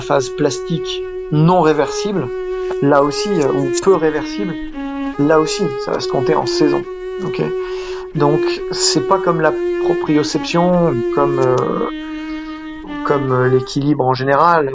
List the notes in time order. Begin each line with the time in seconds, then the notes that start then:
0.00 F#4
1.71 G#4
2.15 F#4
3.02 G#4
3.44 F#4
3.61 F4
3.85 D#4
4.73 C#4
5.13 G#4
5.99 F#4
6.42 F4
6.83 F#4
8.16 F4
8.57 F#4
9.44 F4
10.06 D#4
10.31 C#4
10.50 D#4
10.74 F4
11.57 D#4
12.86 D4
13.29 G4